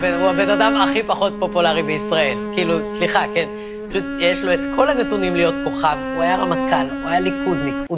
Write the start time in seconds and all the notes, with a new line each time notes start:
0.00 C#4
0.96 G#3
3.92 C#4
5.90 C4
6.88 C#4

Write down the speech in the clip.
הוא הבן אדם הכי פחות פופולרי בישראל. כאילו, סליחה, כן. פשוט יש לו את כל הנתונים להיות כוכב, הוא היה רמטכ"ל, הוא היה ליכודניק, הוא